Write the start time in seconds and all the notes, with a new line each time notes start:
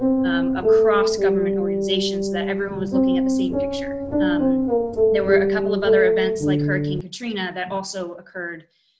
0.00 C4
0.62 A3
1.17 G3
2.92 C4
3.52 C#4
4.11 D4
4.39 C4
4.68 A#3
4.95 A3
5.27 G3
5.83 A3
6.40 D3